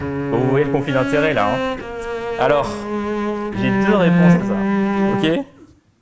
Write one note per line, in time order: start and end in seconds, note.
0.00 0.87 C#3
0.87 1.31 C#4
1.34 1.78 C4
1.80 2.64 A#3
2.64 3.52 G#3
3.55 3.97 G3
3.97 4.39 F3
4.39 5.27 G3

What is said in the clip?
Bon, vous voyez le conflit d'intérêt là. Hein Alors, j'ai deux réponses à ça. Ok?